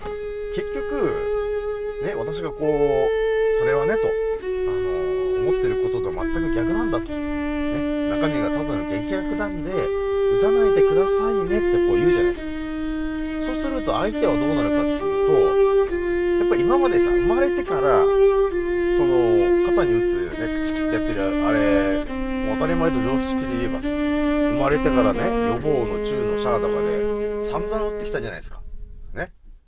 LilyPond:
\new Staff \with { instrumentName = "viola" } { \time 4/4 \tempo 4 = 68 gis'2. a'4~ | a'4 fis'2 e'4 | d'2. g'4~ | g'4 f'4 dis'2 |
d'4 g'4 f'2 | g'4 f'2 dis'4 | d'4 c'2 d'4 | c'8 ais8 gis2. | }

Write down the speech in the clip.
結局、ね、私がこう、それはね、と、あのー、思ってることと全く逆なんだと。ね、中身がただの劇薬なんで、打たないでくださいねってこう言うじゃないですか。そうすると相手はどうなるかっていうと、やっぱり今までさ、生まれてから、その、肩に打つね、口ってやってる、あれ、もう当たり前と常識で言えばさ、生まれてからね、予防の中のシャアとかで、散々打ってきたじゃないですか。ね。